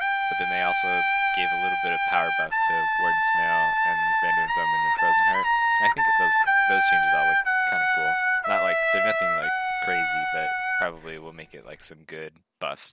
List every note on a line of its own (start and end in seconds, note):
0.00 2.48 G5
2.50 4.47 A5
4.47 4.97 A#5
4.97 5.33 A5
5.33 5.44 B5
5.44 5.93 A#5
5.96 6.46 A5
6.46 7.44 G5
7.44 8.43 F#5
8.43 9.41 E5
9.41 10.90 F#5